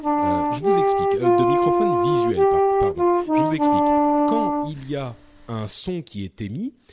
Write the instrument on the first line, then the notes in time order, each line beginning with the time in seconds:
saxophone
0.00 D4
0.59 G4
1.17 F4
2.33 G4
2.94 F4
3.25 D#4
3.55 D4